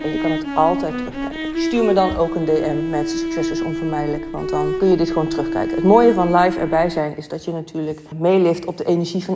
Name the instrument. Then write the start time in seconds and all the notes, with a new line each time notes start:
viola
0.00 D#4
0.44 C#4
0.88 B3
1.13 C#4
1.32 D#4
1.53 E4
1.75 F#4
1.97 D#4
2.20 E4
4.37 F#4
4.83 E4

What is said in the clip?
En je kan het altijd terugkijken. Stuur me dan ook een DM met succes is onvermijdelijk. Want dan kun je dit gewoon terugkijken. Het mooie van live erbij zijn is dat je natuurlijk meelift op de energie van